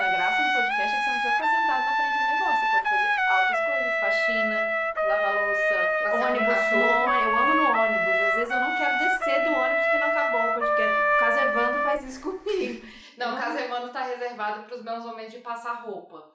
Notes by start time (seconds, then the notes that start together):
0.00 F#5
0.70 G#5
1.41 A5
2.84 G#5
3.18 F#5
3.53 E5
4.95 D#5
6.36 E5
7.06 C#5
7.73 E5
8.49 F#5
9.20 E5
10.60 D5